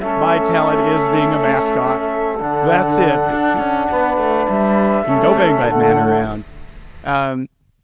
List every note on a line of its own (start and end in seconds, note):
0.00 2.40 A3
0.00 2.38 C#4
0.00 3.87 A4
0.00 2.38 E5
2.39 3.29 D3
2.39 5.05 D4
2.39 4.47 F#5
3.31 3.57 D4
3.57 3.87 C#4
3.90 4.16 B3
3.90 5.04 B4
4.16 4.46 A3
4.47 5.03 G3
4.47 5.66 E5
5.03 5.62 A3
5.03 5.64 C#4
5.03 6.23 A4
5.65 6.25 D3
5.65 6.27 A3
5.65 6.27 F#5